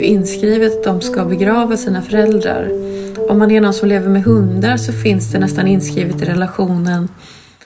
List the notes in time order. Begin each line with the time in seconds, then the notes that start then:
0.00 G3
0.50 A3
1.01 B3
2.10 A3
2.63 G3
3.15 A3
4.25 A2
5.29 D3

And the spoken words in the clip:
ju inskrivet att de ska begrava sina föräldrar. Om man är någon som lever med hundar så finns det nästan inskrivet i relationen